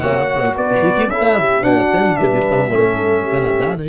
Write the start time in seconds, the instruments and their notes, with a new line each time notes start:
0.00 tuba A#3, trombone F#4, horn C#5, trumpet F#5
0.56 tuba B3, horn B4, trumpet D5
1.07 tuba C#4, trombone E4, horn A4, trumpet E5
1.38 horn G4
1.62 trombone D4, tuba D4, horn F#4, trumpet F#5
2.16 tuba G3, horn B4, trumpet E5
2.71 tuba A3, trombone C#4, horn A4
3.22 horn G4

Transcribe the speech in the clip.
com Ah, pronto. Riquinho que tá, é, até um dia desse estava morando no, no Canadá, não é